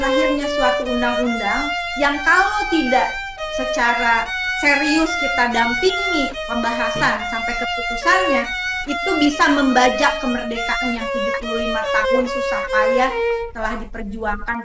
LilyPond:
\new Staff \with { instrumentName = "violin" } { \time 4/4 \tempo 4 = 142 c''4 d''4 dis''4 f''4~ | f''4 g''2. | dis''4 f''4 fis''4 gis''4 | f''4 fis''4 f''4 dis''4~ |
dis''4 f''2 cis''4 | fis''4 f''4 dis''2~ | dis''4 f''4 cis''4 dis''4 | cis''8 c''8 cis''4 c''4 ais'4 | }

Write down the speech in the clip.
lahirnya suatu undang-undang yang kalau tidak secara serius kita dampingi pembahasan sampai keputusannya itu bisa membajak kemerdekaan yang 75 tahun susah payah telah diperjuangkan